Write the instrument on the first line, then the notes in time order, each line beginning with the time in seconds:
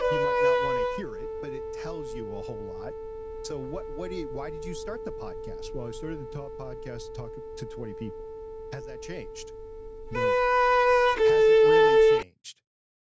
violin
0.00 B4
1.02 A4
10.15 B4
11.18 A4